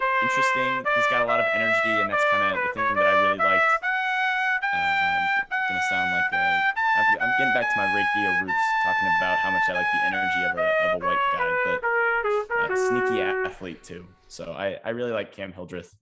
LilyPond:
\new Staff \with { instrumentName = "trumpet" } { \time 4/4 \tempo 4 = 142 c''2 d''4 e''4~ | e''4 d''4 b'8 cis''8 d''4 | e''4 fis''2 g''4~ | g''4 fis''2 g''4 |
a''4 fis''4 gis''2 | a''2. gis''4 | fis''4 dis''4 cis''4 b'4 | ais'4 gis'8 ais'8 fis'2 | }